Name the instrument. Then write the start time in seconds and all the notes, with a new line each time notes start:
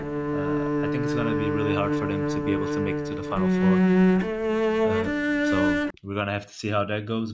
cello
0.00 D3
3.35 F#3
4.21 A3
5.05 D4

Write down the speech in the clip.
uh, I think it's going to be really hard for them to be able to make it to the Final Four. Uh, so we're gonna have to see how that goes.